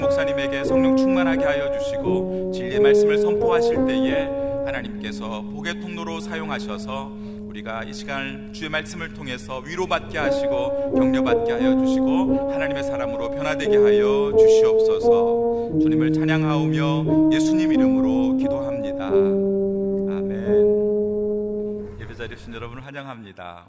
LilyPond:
\new Staff \with { instrumentName = "tuba" } { \time 4/4 \tempo 4 = 88 cis'4 c'4 cis'4 fis4 | gis4 ais8 c'8 cis'4 gis4~ | gis1~ | gis2. cis'4 |
c'8 ais8 c'4 cis'2 | gis4 a4 ais4 dis4~ | dis4 dis'4 c'4 cis'4 | g2 gis2 | }